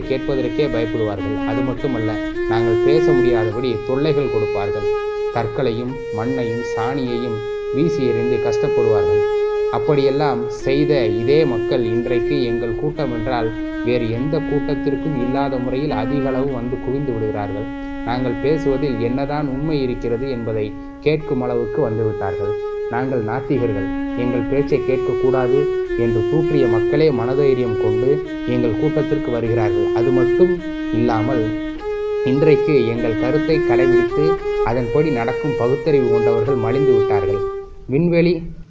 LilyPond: \new Staff \with { instrumentName = "viola" } { \time 4/4 \tempo 4 = 51 dis'4 cis'8 dis'8 f'4 gis'4~ | gis'4 ais'4 gis'2~ | gis'4 f'2 dis'4 | cis'4. c'8 cis'2~ |
cis'2 gis'2 | cis'4 fis'4 f'4 fis'4 | dis'4 f'4 dis'4 gis'4 | dis'8 f'8 g'16 gis'16 ais'4 gis'8 g'4 | }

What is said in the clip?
கேட்பதற்கே பயப்படுவார்கள். அது மட்டுமல்ல நாங்கள் பேச முடியாதபடி தொல்லைகள் கொடுப்பார்கள். கற்களையும் மண்ணையும் சாணியையும் வீசி எறிந்து கஷ்டப்படுவார்கள். அப்படியெல்லாம் செய்த இதே மக்கள் இன்றைக்கு எங்கள் கூட்டம் என்றால் வேறு எந்த கூட்டத்திற்கும் இல்லாத முறையில் அதிக அளவு வந்து குவிந்து விடுகிறார்கள். நாங்கள் பேசுவதில் என்னதான் உண்மை இருக்கிறது என்பதை கேட்கும் அளவுக்கு வந்துவிட்டார்கள். நாங்கள் நாத்திகர்கள். எங்கள் பேச்சை கேட்கக்கூடாது என்று தூற்றிய மக்களே மனதைரியம் கொண்டு எங்கள் கூட்டத்திற்கு வருகிறார்கள். அது மட்டும் இல்லாமல் இன்றைக்கு எங்கள் கருத்தை கடைபிடித்து அதன்படி நடக்கும் பகுத்தறிவு கொண்டவர்கள் மலிந்து விட்டார்கள். விண்வெளி